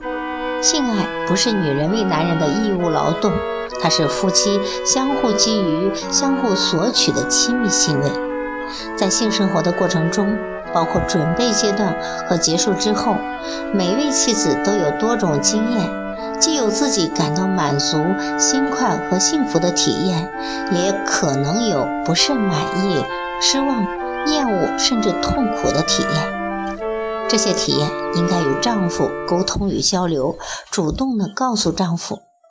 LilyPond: <<
  \new Staff \with { instrumentName = "flute" } { \time 4/4 \tempo 4 = 65 fis''4 gis''4 fis''4 e''4 | dis''8 d''8 cis''8 d''4 cis''4 b'8~ | b'4. cis''4 dis''4 e''8~ | e''4. fis''4 e''4 fis''8~ |
fis''8 e''2 fis''4.~ | fis''2 g''4 f''4 | g''4 a''4 g''4 f''4 | e''8 f''16 g''16 e''4 d''2 | }
  \new Staff \with { instrumentName = "oboe" } { \time 4/4 b'2 ais'4 b'8 cis''8 | dis''8 b'2 ais'4 fis'8~ | fis'4 gis'8 a'2 gis'8~ | gis'4. b'4. a'4~ |
a'8 b'4 a'2~ a'8~ | a'1 | c''2 d''8 e''4 d''8~ | d''4 cis''4 a'2 | }
  \new Staff \with { instrumentName = "clarinet" } { \time 4/4 dis'4 e'8 dis'8 cis'4 gis'4 | fis'4. g'8 e'8 cis'8 d'16 e'16 d'8~ | d'4. e'4 fis'4 b8~ | b4. d'4 e'4 d'8~ |
d'4. cis'4 d'4.~ | d'2 e'4 d'4 | g'4 f'4. e'8 f'8 a'8 | ais'8 e'8 a'8 g'8 f'2 | }
  \new Staff \with { instrumentName = "bassoon" } { \time 4/4 b4 e4 fis4 gis8 ais8 | b4. e4 fis4 b,8~ | b,8 b4 a8 g8 fis4 e8~ | e4. b4 cis'4 d'8~ |
d'8 g4 a4 d4.~ | d2 cis'4 d'4 | e'4 f'4 b8 cis'8 d'4 | g4 a4 d2 | }
>>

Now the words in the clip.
性爱不是女人为男人的义务劳动，它是夫妻相互基于、相互索取的亲密行为。在性生活的过程中，包括准备阶段和结束之后，每位妻子都有多种经验，既有自己感到满足、心快和幸福的体验，也可能有不甚满意、失望、厌恶甚至痛苦的体验。这些体验应该与丈夫沟通与交流，主动的告诉丈夫。